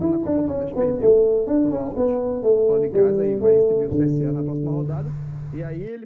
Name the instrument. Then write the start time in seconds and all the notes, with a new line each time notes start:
tuba
0.00 E4
0.25 D4
0.48 C#4
0.75 B3
1.01 A3
1.46 D4
1.70 C#4
1.96 B3
2.42 A3
2.93 G3
3.41 A3
3.90 D3